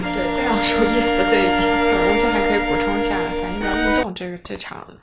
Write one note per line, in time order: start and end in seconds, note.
0.00 3.61 A#3
0.00 3.62 D4
0.00 3.83 A#4
0.00 3.59 F5
3.59 4.03 D#4
3.59 4.03 F#5
3.83 4.03 B4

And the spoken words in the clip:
对，非常有意思的对比。对，我这还可以补充一下反疫苗运动这个这场，